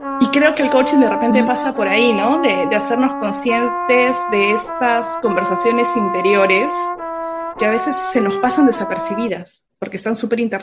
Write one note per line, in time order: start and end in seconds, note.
0.00 0.58 C#4
0.59 1.73 D4
1.73 3.47 C#4
3.47 4.64 F4
4.66 5.24 E4
5.24 6.97 F4
6.97 7.56 E4
7.57 8.16 F#4
8.16 8.45 G4
8.47 8.72 F#4
8.72 9.29 E4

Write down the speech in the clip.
Y creo que el coaching de repente pasa por ahí, ¿no? De, de hacernos conscientes de estas conversaciones interiores que a veces se nos pasan desapercibidas porque están súper